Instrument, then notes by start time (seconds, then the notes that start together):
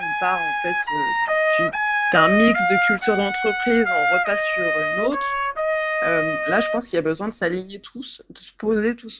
trumpet
0.00 G#5
0.86 A#5
1.27 D#5
1.72 G#5
2.14 D#5
2.54 F5
3.01 F#5
3.85 F5
4.25 D#5
5.12 C#5
5.55 D#5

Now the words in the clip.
On part en fait euh, d'un mix de culture d'entreprise, on repasse sur une autre. Euh, là, je pense qu'il y a besoin de s'aligner tous, de se poser tous